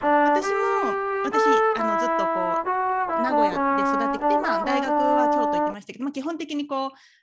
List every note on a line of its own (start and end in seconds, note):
0.02 0.42 D4
0.42 1.30 G4
1.32 1.76 A4
1.78 2.65 E4
2.65 3.08 F#4
3.08 3.29 E4
3.29 3.51 D4
3.53 4.20 C#4
4.20 4.42 D4
4.42 4.64 E4
4.64 4.85 C#4
4.85 5.73 D4